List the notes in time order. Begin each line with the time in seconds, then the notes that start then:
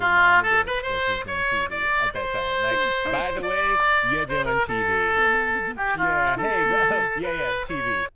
0.00 F4
0.43 A4
0.66 B4
0.82 C5
1.27 C#5
1.70 D5
2.14 C5
3.42 D5
4.28 C5
4.45 A#4
4.68 A4
5.76 G4
5.97 F4
6.37 A4
7.22 B4
7.68 C#5